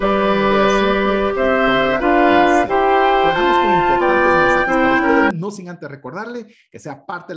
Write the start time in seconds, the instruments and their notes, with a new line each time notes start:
0.00 bassoon G3, clarinet G4, oboe B4, flute D5
1.35 bassoon C4, oboe C5, flute E5
1.99 bassoon D4, clarinet F4, oboe B4, flute F5
2.67 bassoon E4, clarinet G4, oboe C5, flute G5
3.33 bassoon F4, clarinet F4, flute A5
3.97 bassoon B3, oboe D5, flute G5
4.66 bassoon C4, clarinet E4, oboe C5
4.99 bassoon C#4, oboe A#4